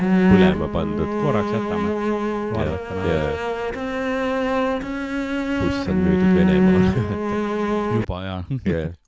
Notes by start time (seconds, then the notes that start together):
0.00 F#3
0.52 G#3
2.66 A#3
3.74 C4
4.81 C#4
5.85 F#3
6.93 G#3